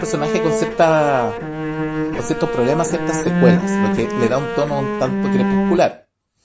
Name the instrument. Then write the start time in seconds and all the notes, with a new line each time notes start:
cello
0.00 A3
0.71 A#3
1.41 D#3
2.19 A#3
2.89 D#3
3.25 F3
3.59 G3
4.00 G#3
4.31 A#3
4.69 G#3
5.07 G3